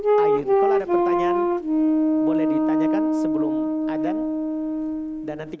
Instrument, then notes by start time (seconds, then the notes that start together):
saxophone
0.00 G#4
0.42 G4
0.83 F4
1.59 D#4